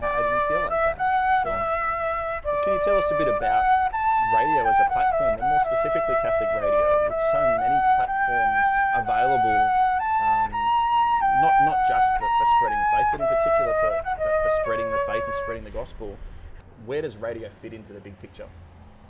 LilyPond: \new Staff \with { instrumentName = "flute" } { \time 4/4 \tempo 4 = 123 d''4. e''8 fis''4 e''4~ | e''4 d''2 fis''4 | a''4. g''8 fis''8 e''8 fis''8 e''8~ | e''4. d''4 e''4 fis''8~ |
fis''8 g''2 fis''4.~ | fis''8 a''4 ais''4. g''4 | fis''4 ais''4 gis''4 e''4 | dis''8 e''16 fis''16 dis''4 cis''2 | }